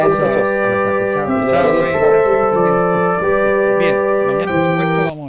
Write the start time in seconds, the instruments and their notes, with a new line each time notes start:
0.00 tuba G3, trombone G4, horn B4, trumpet D5
1.26 tuba C4, horn C5, trumpet E5
1.60 tuba B3
1.93 tuba A3, trombone A4
2.24 tuba G3
2.54 tuba F3, trumpet D5
3.20 tuba G3, trombone G4, horn B4
4.46 tuba E3, horn C5, trumpet G5
4.78 horn A#4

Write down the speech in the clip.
Chao, eso muchachos. a la SAT. Chao, Luis. Chao, Luis, chao. gracias, que estés bien. Bien, mañana por supuesto vamos